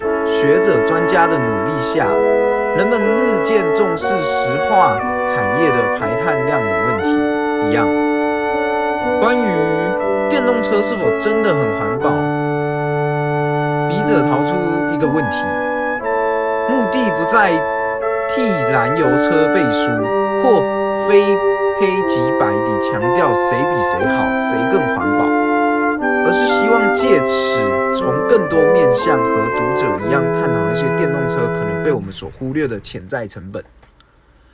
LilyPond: <<
  \new Staff \with { instrumentName = "trumpet" } { \time 4/4 \tempo 4 = 60 a'2 e''2 | fis''4 d''4 e''4 fis''4~ | fis''2 e''2 | fis''2. gis''4 |
a''2 e''4 fis''4 | ais''2. a''4 | g''4 f''4 g''8 f''8 e''4 | d''4 c''4 b'2 | }
  \new Staff \with { instrumentName = "horn" } { \time 4/4 e'2~ e'8 b'4 a'8 | cis''4 b'4 a'2~ | a'4 b'2 a'4~ | a'2. b'4 |
cis''2. d''4~ | d''2 c''2~ | c''8 ais'8 a'4 g'2 | a'8 b'8 e'8 fis'8 gis'2 | }
  \new Staff \with { instrumentName = "trombone" } { \time 4/4 cis'2 b4 cis'4 | fis'2 e'4 d'4~ | d'2. cis'4 | d'1 |
e'2 a'2 | g'2. f'4 | e'4 f'4 d'4 c'4~ | c'8 b8 c'8 d'8 e'2 | }
  \new Staff \with { instrumentName = "tuba" } { \time 4/4 a2 gis4 a4 | ais4 b4 cis'4 d'4~ | d'8 cis'8 b8 a8 g4 a4 | d2 d'4 b4 |
a2. d'4 | g4 g'4 e'4 f'4 | c'4 d'4 b4 c'4 | fis8 gis8 a4 e2 | }
>>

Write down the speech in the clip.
学者、专家的努力下，人们日渐重视石化产业的排碳量等问题一样，关于电动车是否真的很环保，笔者逃出一个问题：目的不在。替燃油车背书，或非黑即白地强调谁比谁好，谁更环保，而是希望借此从更多面向和读者一样探讨那些电动车可能被我们所忽略的潜在成本，